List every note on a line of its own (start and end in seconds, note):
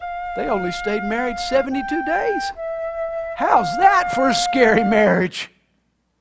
0.00 1.69 F5
1.69 2.54 G5
2.55 3.36 E5
3.36 5.05 F5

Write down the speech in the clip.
they only stayed married 72 days. How's that for a scary marriage?